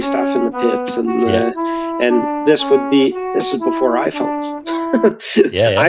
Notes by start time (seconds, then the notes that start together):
0.00 C#4
0.51 B3
1.04 F#4
1.52 E4
2.07 D4
2.55 C#4
3.10 F#4
3.57 E4
4.11 D4
4.62 E4